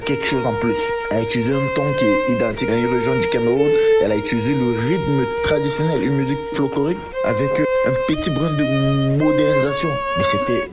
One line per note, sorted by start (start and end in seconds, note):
0.00 1.51 A#4
1.51 2.53 C5
2.55 3.56 A#4
3.56 4.07 A4
4.07 7.12 A#4
7.12 8.12 C5
8.12 9.14 D#5
9.19 9.66 C5
9.66 10.67 C#5